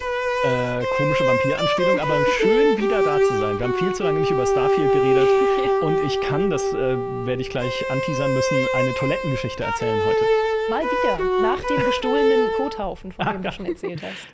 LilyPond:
\new Staff \with { instrumentName = "violin" } { \time 4/4 \tempo 4 = 150 b'2 c''2 | d''8 c''8 b'4 a'4 g'4~ | g'4 fis'4 g'2~ | g'1~ |
g'2. c''4~ | c''1 | ais'8 a'2~ a'8 b'4 | fis'4 b'4 a'2 | }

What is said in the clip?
Äh, komische Vampir-Anspielung, aber schön wieder da zu sein. Wir haben viel zu lange nicht über Starfield geredet ja. und ich kann, das äh, werde ich gleich anteasern müssen, eine Toilettengeschichte erzählen heute. Mal wieder, nach dem gestohlenen Kothaufen, von dem du schon erzählt hast.